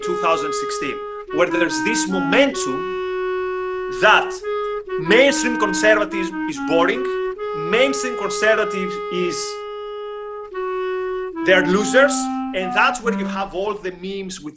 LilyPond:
\new Staff \with { instrumentName = "clarinet" } { \time 4/4 \tempo 4 = 143 gis'2. fis'8 e'8 | dis'4 cis'4 fis'2~ | fis'2~ fis'8 gis'4 fis'8 | e'8 dis'2 e'8 dis'8 cis'8~ |
cis'8 fis'4 gis'2~ gis'8~ | gis'1~ | gis'4 fis'2 e'8 d'8 | c'2 b4 g4 | }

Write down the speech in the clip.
2016, where there's this momentum that mainstream conservatism is boring, mainstream conservative is they're losers, and that's where you have all the memes with